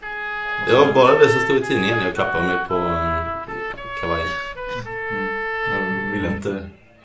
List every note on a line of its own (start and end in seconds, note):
0.01 1.06 G#4
1.06 1.59 A4
1.61 2.14 G#4
2.15 2.68 F#4
2.68 3.47 E4
3.47 3.74 A4
3.76 4.55 C#5
4.55 4.82 B4
4.84 6.41 A4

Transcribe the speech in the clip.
Ja, bara det som stod i tidningen. Jag klappar mig på eh, kavajen. Mm. Jag vill inte